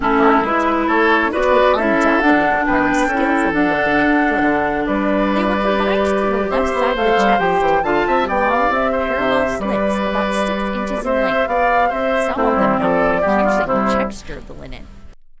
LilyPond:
<<
  \new Staff \with { instrumentName = "flute" } { \time 4/4 \tempo 4 = 136 a'4 b'4 cis''4 d''4 | e''4 fis''4 g''2 | fis''2. d''4~ | d''2~ d''8. e''4 f''16~ |
f''8. g''4 a''4 g''8 f''8 e''16~ | e''4.~ e''16 d''2~ d''16~ | d''4 e''4 f''4 e''4 | c''4 d''2 c''4 | }
  \new Staff \with { instrumentName = "oboe" } { \time 4/4 e'2 a'4 b'4 | a'2 b'4 a'4~ | a'2. b'4~ | b'2~ b'8. c''4~ c''16~ |
c''4.~ c''16 f''8 e''8 d''4~ d''16~ | d''16 c''4. b'2~ b'16~ | b'4 c''4 d''4 c''4 | e'4 a'4 g'8 f'8 e'4 | }
  \new Staff \with { instrumentName = "clarinet" } { \time 4/4 cis'4 e'2 fis'4 | e'4 d'2 e'4 | d'1~ | d'8. g'2. a'16~ |
a'8. g'4 f'4 g'4~ g'16~ | g'1~ | g'1 | c'2 b4 g4 | }
  \new Staff \with { instrumentName = "bassoon" } { \time 4/4 a4 gis4 a4 b4 | cis'4 d'4 b4 cis'4 | d'2 d4 g4~ | g2~ g8. c'8 b8 a16~ |
a16 g8 f8 e8 d8 c'8 b4 c'16~ | c'8. c4 g2~ g16~ | g4 c'4 b4 c'4 | a8 g8 f4 g4 c4 | }
>>